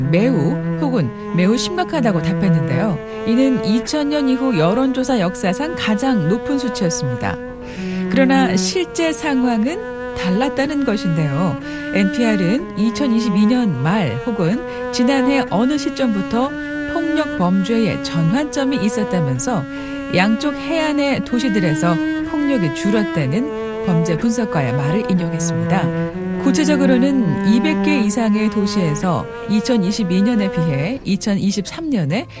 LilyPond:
\new Staff \with { instrumentName = "cello" } { \time 4/4 \tempo 4 = 62 e4 gis4 e4 a4 | ais4 b2. | fis4 ais4 b4 cis'4 | d'4 gis4 ais4 b4 |
cis'4 d'4 cis'4 b4 | cis'2 dis'4 e'4 | a4 b4 e4 fis4 | g4 gis4 ais4 b4 | }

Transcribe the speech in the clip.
매우 혹은 매우 심각하다고 답했는데요. 이는 2000년 이후 여론조사 역사상 가장 높은 수치였습니다. 그러나 실제 상황은 달랐다는 것인데요. NPR은 2022년 말 혹은 지난해 어느 시점부터 폭력 범죄의 전환점이 있었다면서 양쪽 해안의 도시들에서 폭력이 줄었다는 범죄 분석가의 말을 인용했습니다. 구체적으로는 200개 이상의 도시에서 2022년에 비해 2023년에